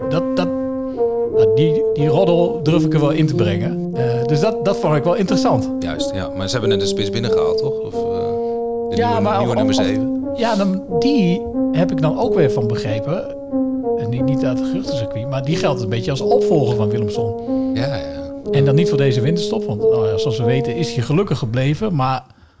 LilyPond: \new Staff \with { instrumentName = "tuba" } { \time 4/4 \tempo 4 = 91 c'4. ais8 a4 ais4 | dis4 f4 ais2 | c'4 cis'4 g4 a4 | ais2~ ais8 c'4 cis'8~ |
cis'8 ais4 c'4 gis4 cis'8~ | cis'8 c'8 ais8 c'4 cis'4 fis8~ | fis8 gis4. ais8 c'8 cis'4 | gis2 a4 ais4 | }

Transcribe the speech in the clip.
dat, dat, nou, die, die roddel durf ik er wel in te brengen. Eh, dus dat, dat vond ik wel interessant. Juist, ja. Maar ze hebben net een spits binnengehaald, toch? Of de Ja, nieuwe, maar nieuwe of- nummer of- 7? Ja, dan, die heb ik dan ook weer van begrepen. En niet, niet uit het geruchtencircuit, maar die geldt een beetje als opvolger van Willemson. Ja, ja. En dan niet voor deze winterstop, want nou ja, zoals we weten is hij gelukkig gebleven. Maar